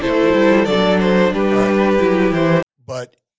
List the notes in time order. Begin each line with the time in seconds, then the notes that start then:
0.00 A3 E4 A4 C5
0.34 G3
0.65 F#3 D4 D5
1.00 C5
1.33 G3 G4 B4
1.99 F#3 E4
2.31 E3 C5